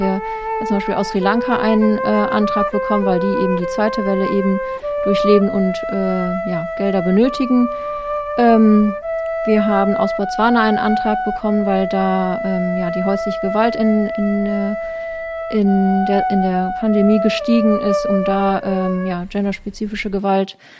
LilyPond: \new Staff \with { instrumentName = "flute" } { \time 4/4 \tempo 4 = 100 a'2 b'4 c''4 | d''8 c''8 b'4 c''2 | d''4 e''2. | d''2. e''4~ |
e''4 fis''2 e''4~ | e''1~ | e''2 fis''2 | e''4 d''2 cis''4 | }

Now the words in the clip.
wir jetzt zum Beispiel aus Sri Lanka einen äh, Antrag bekommen, weil die eben die zweite Welle eben durchleben und äh, ja, Gelder benötigen. Ähm, wir haben aus Botswana einen Antrag bekommen, weil da ähm, ja die häusliche Gewalt in, in, äh, in, der, in der Pandemie gestiegen ist, um da ähm, ja, genderspezifische Gewalt